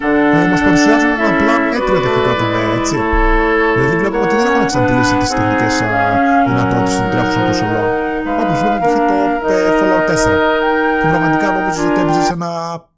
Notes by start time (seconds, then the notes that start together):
0.00 D3 D4 A4 F#5
0.59 D4
1.16 C#4 E4 E5
1.74 B3 F#4 B4 D5
2.04 A3
2.34 G#3 E4
2.92 A3 A4 C#5
4.11 A#3 C#5 F#5
4.41 C#4
4.70 B3 D4 B4
5.28 C4 D#4 G#4
5.88 C#4 F5
6.44 F#3 A#4 F#5
7.05 D#4
7.35 F3
7.64 D#3
8.24 G#3 B4 F5
8.80 A#3 D4 A#4
9.40 D#3 D#4 D#5
10.60 G5
11.19 D#4
11.74 D4 F4 G#5
12.07 G5